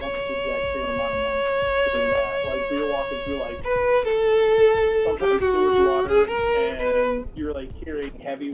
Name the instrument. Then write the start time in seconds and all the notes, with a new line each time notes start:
violin
0.00 C#5
3.64 B4
4.04 A4
5.19 G4
5.41 F#4
6.08 G#4
6.27 A#4
6.78 B4